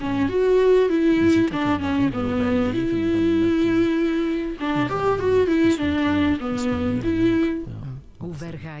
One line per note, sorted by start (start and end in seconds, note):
0.00 0.28 C#4
0.28 0.89 F#4
0.89 1.50 E4
1.52 1.79 D4
1.79 2.10 C#4
2.13 2.73 B3
2.73 4.57 E4
4.59 4.89 D4
4.89 5.19 G4
5.19 5.47 F#4
5.47 5.77 E4
5.77 6.38 D4
6.40 7.01 B3
7.03 7.64 E4